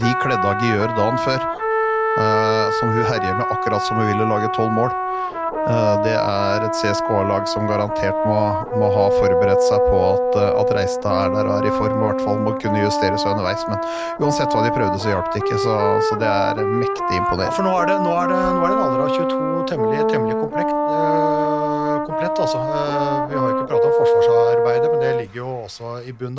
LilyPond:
\new Staff \with { instrumentName = "trombone" } { \time 4/4 \tempo 4 = 76 fis'4 e'4 a'2 | fis'2~ fis'8. e'16 dis'4 | e'2 dis'4 b4~ | b2 c'2 |
d'4 e'4 d'4 e'8 g'8 | a'8 d'8 g'8 f'8 e'8 d'8 c'4~ | c'4 a4 d'2 | dis'4 d'8 c'8 ais2 | }